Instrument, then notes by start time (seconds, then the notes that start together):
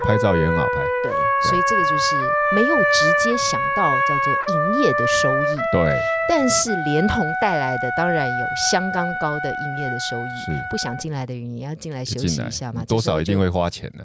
trumpet
0.00 B4
1.10 C#5
2.21 D5
3.31 C#5
4.45 D5
5.57 E5
6.66 F#5